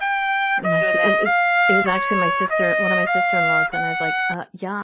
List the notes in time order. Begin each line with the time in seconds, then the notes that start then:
0.00 G5
0.63 D#5
1.25 F5
1.85 C#5
2.49 D#5
3.06 F5
3.72 F#5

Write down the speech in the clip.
My, it, was, it was actually my sister, one of my sister-in-laws, and I was like, uh, yeah.